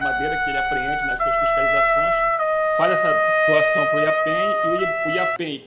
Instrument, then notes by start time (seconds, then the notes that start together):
trumpet
0.00 F#5
1.18 E5
2.38 D#5
4.78 E5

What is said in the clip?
madeira que ele apreende nas suas fiscalizações faz essa doação para o IAPEN e o IAPEN,